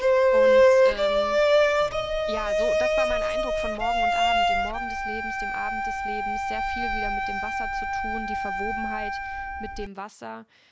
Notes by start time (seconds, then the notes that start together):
0.00 C5
0.97 D5
1.91 D#5
3.78 F5
4.72 G5